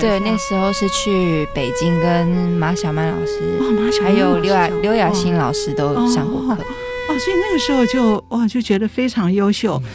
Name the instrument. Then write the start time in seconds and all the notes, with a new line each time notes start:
viola
0.00 C#5
1.54 B4
2.32 G#4
6.61 B4